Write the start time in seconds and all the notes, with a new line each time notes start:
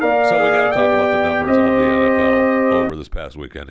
0.00 A#3 A#4 D5 F5
0.37 G#4
0.71 B3 G4 G5
1.45 C4 C5 D#5